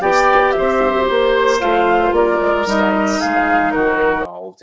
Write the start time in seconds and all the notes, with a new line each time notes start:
0.00 B3 G4 D5 G5
0.51 C5 E5
0.59 C4
1.07 A#3 C5
1.59 A3 F4 F5
2.11 A#3 A#4 D5
2.40 G#3
2.66 G3 D#4 D#5
3.19 G#3 G#4 F5
3.70 D#3 F#4 A#4